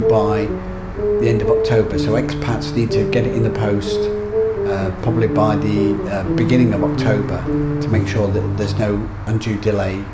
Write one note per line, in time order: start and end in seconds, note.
0.00 0.47 A3
0.47 0.95 F#3
0.97 1.43 G#3
1.43 1.89 A3
1.89 2.85 D3
2.88 3.83 G3
3.83 4.31 G#3
4.31 4.55 A3
4.55 4.79 G3
4.80 5.04 F#3
5.04 5.26 E3
5.26 5.74 D3
5.75 5.96 G3
5.96 6.20 F#3
6.25 6.73 E3
6.75 6.95 D3
6.95 7.43 C3
7.44 7.90 D3
7.90 8.86 G2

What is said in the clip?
by the end of October. So expats need to get it in the post uh, probably by the uh, beginning of October to make sure that there's no undue delay